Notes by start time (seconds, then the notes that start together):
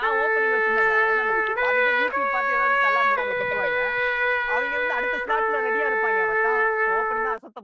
0.02 A4
1.56 B4
2.11 C#5
3.16 B4
5.27 A4